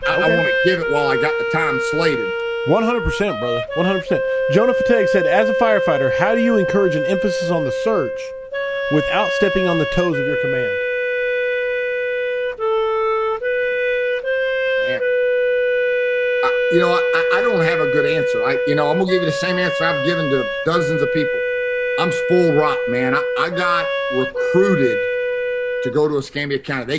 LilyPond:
\new Staff \with { instrumentName = "clarinet" } { \time 4/4 \tempo 4 = 74 c''4 ais'2. | dis''8 cis''8 c''2.~ | c''2~ c''8 cis''4.~ | cis''8 b'2. a'8~ |
a'8 b'4 c''4 b'4.~ | b'2.~ b'8 cis''8~ | cis''4. b'2~ b'8~ | b'4 cis''4 b'2 | }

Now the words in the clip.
I, I want to give it while I got the time slated. 100%, brother. 100%. Jonah Fateg said, as a firefighter, how do you encourage an emphasis on the search without stepping on the toes of your command? Man. I, you know, I, I don't have a good answer. I, you know, I'm gonna give you the same answer I've given to dozens of people. I'm spoiled rock, man. I, I got recruited to go to Escambia County. They